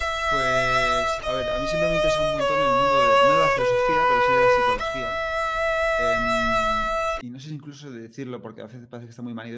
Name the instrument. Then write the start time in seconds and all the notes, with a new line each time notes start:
violin
0.00 E5
1.22 D#5
2.39 C#5
3.58 B4
4.79 E5